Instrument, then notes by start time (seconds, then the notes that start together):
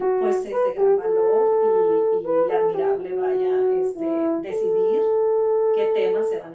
horn
0.00 F#4
0.51 B4
0.77 G4
1.01 A4
2.24 B4
2.49 A4
2.74 G4
2.99 F#4
3.95 E4
4.49 A4